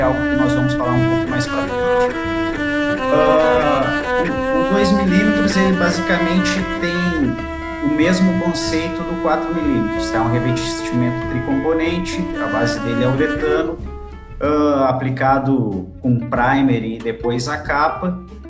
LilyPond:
\new Staff \with { instrumentName = "cello" } { \time 4/4 \tempo 4 = 141 d'2 e'4 d'8 cis'8 | b4 e'4 d'4 c'4 | b8 c'8 d'8 b8 c'2 | d'4 c'8 d'8 e'4 d'8 e'8 |
f'4 e'2.~ | e'1~ | e'1~ | e'4 d'4 cis'4 d'8 fis'8 | }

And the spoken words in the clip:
é algo que nós vamos falar um pouco mais para frente. Uh, o, o 2 milímetros, ele basicamente tem o mesmo conceito do 4 milímetros, tá? É um revestimento tricomponente, a base dele é uretano, uh, aplicado com primer e depois a capa,